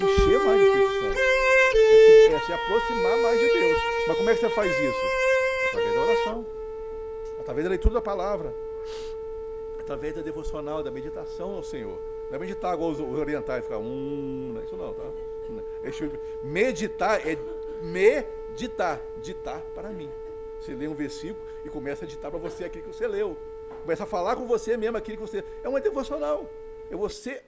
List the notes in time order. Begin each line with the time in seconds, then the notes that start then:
0.00 G4
1.15 C5
1.72 A4
2.31 A#4
4.62 C5
5.74 A#4
6.34 A4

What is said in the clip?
encher mais do Espírito Santo. É se, é se aproximar mais de Deus. Mas como é que você faz isso? Através da oração. Através da leitura da palavra através da devocional, da meditação ao Senhor. Não é meditar igual os orientais, ficar um, não é isso não, tá? É meditar é meditar, ditar para mim. Você lê um versículo e começa a ditar para você aquilo que você leu. Começa a falar com você mesmo aquilo que você. É uma devocional. É você